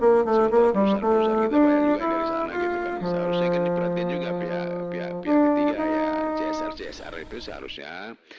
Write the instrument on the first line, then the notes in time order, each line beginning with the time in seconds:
bassoon
0.00 A#3
0.24 A3
0.50 A#3
0.73 G3
1.01 A3
1.49 D4
1.99 E4
2.51 F4
3.00 F3
5.24 D4
5.76 D#4